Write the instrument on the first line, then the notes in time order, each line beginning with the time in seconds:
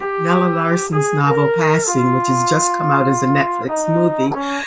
trombone
0.00 G4
0.92 G#4
1.26 A#4
1.87 F4
3.68 D#4
4.34 C#4